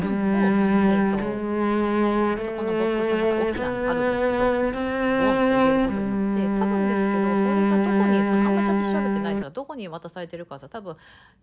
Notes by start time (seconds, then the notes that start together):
0.00 G3
1.20 G#3
2.37 A3
3.56 B3
4.73 C4
5.88 G3